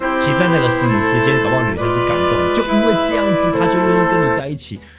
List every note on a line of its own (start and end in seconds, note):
0.00 0.43 C4
0.00 1.77 E4
0.00 0.87 G4
0.00 1.74 C5
0.46 0.90 B3
0.87 1.78 A3
0.87 1.76 A4
1.75 3.51 G#3
1.75 2.65 F4
1.75 3.53 B4
1.75 2.64 D5
2.65 4.40 E4
2.65 3.11 E5
3.11 3.53 D5
3.51 4.39 A3
3.51 4.40 A4
3.51 4.40 C5